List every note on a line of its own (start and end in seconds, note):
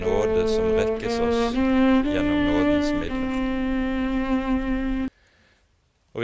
0.00 1.02 A3
1.03 1.53 A#3
1.53 2.03 C4
2.03 3.05 D4
3.08 5.08 C4